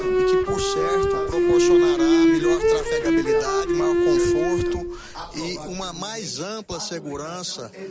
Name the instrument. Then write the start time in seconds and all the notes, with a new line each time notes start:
viola
0.00 F#4
0.45 G4
1.32 F4
1.97 E4
2.41 F4
2.59 A4
2.85 A#4
3.04 E4
3.25 A4
3.45 G4
3.66 F4